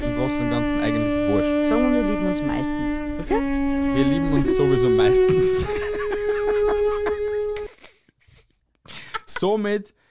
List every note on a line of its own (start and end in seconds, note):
0.00 3.27 D4
3.27 4.44 C#4
4.44 5.63 F#4
5.64 7.67 G#4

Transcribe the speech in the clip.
im Großen und Ganzen eigentlich wurscht. Sagen wir, wir lieben uns meistens, okay? Wir lieben uns sowieso meistens. Somit